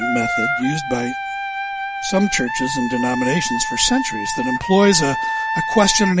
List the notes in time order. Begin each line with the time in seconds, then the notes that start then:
0.00 F5
0.62 G5
2.46 A5
4.61 A#5
4.90 A5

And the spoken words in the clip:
method used by some churches and denominations for centuries that employs a, a question and